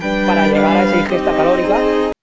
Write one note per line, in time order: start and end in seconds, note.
0.00 1.05 G3
0.00 1.09 D4
0.00 1.08 B4
0.00 0.54 G5
0.54 1.08 F5
1.05 2.12 C4
1.05 1.61 D#4
1.05 1.60 G4
1.05 2.12 D#5
1.60 2.12 D#4
1.60 2.12 G#4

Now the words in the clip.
para llegar a esa ingesta calórica.